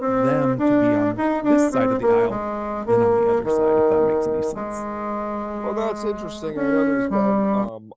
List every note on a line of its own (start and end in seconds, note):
0.00 0.57 C4
0.57 1.14 D4
1.17 1.43 D#4
1.43 1.71 D4
1.71 2.00 C4
2.01 2.29 A#3
2.29 2.85 G#3
2.85 3.42 A#3
3.43 4.54 D#3
4.54 6.52 G#3
6.54 7.10 C#4
7.10 7.66 G3